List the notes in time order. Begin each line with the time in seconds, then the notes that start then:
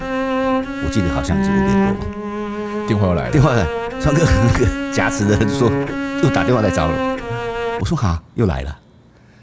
0.00 C4
0.64 C#4
1.29 G3
1.94 G#3
3.28 A#3
3.91 C4
4.56 C#4
5.21 C#3
5.89 C#4
6.53 C4
7.18 A#3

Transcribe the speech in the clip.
我记得好像也是五点多吧。电话又来了，电话来，川哥那个夹持的人说又打电话来找我，我说哈，又来了。